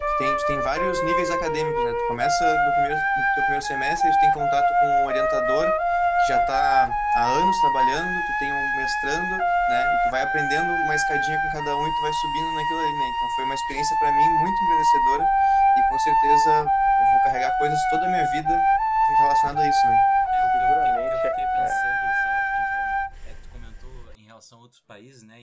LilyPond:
\new Staff \with { instrumentName = "flute" } { \time 4/4 \tempo 4 = 83 d''4 c''4 ais'4 f''4 | g''4 gis''8 g''8 f''4 dis''4 | f''4 g''8 gis''8 ais''4 gis''4~ | gis''4 f''4 g''2 |
ais''2. a''4 | ais''4 g''4 a''4 g''4 | fis''4. g''8 a''4 g''4 | fis''4 e''8 fis''8 g''2 | }